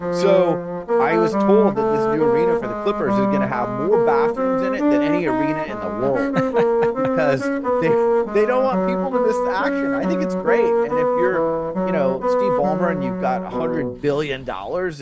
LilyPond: \new Staff \with { instrumentName = "bassoon" } { \time 4/4 \tempo 4 = 138 f2 ais8 a8 g4 | a4 ais4 gis4 g4 | gis4 ais4 c'4 d'4 | dis'4 gis4 cis'8 c'8 ais4 |
c'4 cis'8 b8 ais4 gis4 | fis4 b4 cis'4 fis4 | ais4 b4 e4 fis4 | b4 fis2 b,4 | }